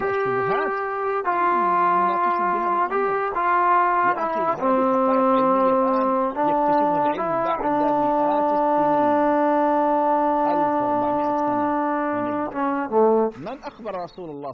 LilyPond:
\new Staff \with { instrumentName = "trombone" } { \time 4/4 \tempo 4 = 144 g'2. f'4~ | f'2. g'4 | f'2 e'4 c'4~ | c'2.~ c'16 d'8.~ |
d'4~ d'16 e'4 d'4.~ d'16~ | d'1~ | d'1~ | d'2 cis'4 a4 | }